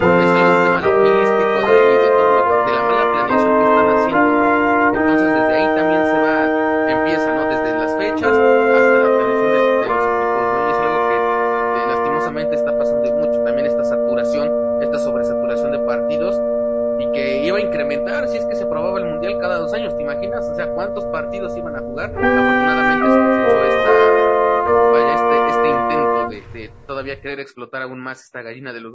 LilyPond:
<<
  \new Staff \with { instrumentName = "trumpet" } { \time 4/4 \tempo 4 = 73 f''4 dis''2 d''4 | c''4 f''4 g''2~ | g''2 f''4 dis''4 | d''2. f''4~ |
f''1~ | f''1~ | f''2. g''4 | dis''2 d''2 | }
  \new Staff \with { instrumentName = "horn" } { \time 4/4 a'4 ais'4 c''4 ais'4 | a'4 ais'2.~ | ais'2 c''2 | ais'2. d''4~ |
d''1~ | d''1~ | d''1 | c''2 ais'2 | }
  \new Staff \with { instrumentName = "trombone" } { \time 4/4 c'4 g'4 f'2 | dis'4 f'4 dis'2~ | dis'2 c'2 | f'2. ais'4~ |
ais'1~ | ais'1~ | ais'2. g'4~ | g'4 f'2. | }
  \new Staff \with { instrumentName = "tuba" } { \time 4/4 f4 g4 a4 ais4 | c'4 d'4 dis'2~ | dis'2 a2 | ais1~ |
ais1~ | ais1~ | ais2. b4 | c'8 ais8 a4 ais2 | }
>>